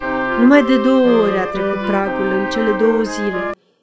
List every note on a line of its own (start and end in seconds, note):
0.00 0.52 C3
0.00 0.26 D#4
0.00 0.51 G4
0.00 1.01 C5
0.26 0.51 F4
0.51 1.03 C4
0.51 1.02 G4
0.51 1.54 C5
1.03 1.53 F3
1.03 1.51 G#4
1.03 2.04 D5
1.51 2.02 G3
1.51 1.76 G4
1.51 2.03 B4
1.80 2.02 F4
2.02 2.52 C3
2.02 3.29 D#4
2.02 3.04 G4
2.02 3.31 C5
2.52 2.78 C4
2.78 3.03 A#3
3.03 3.54 G#3
3.03 3.54 G#4
3.29 3.54 F4
3.29 3.54 D5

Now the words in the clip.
Numai de două ori a trecut pragul în cele două zile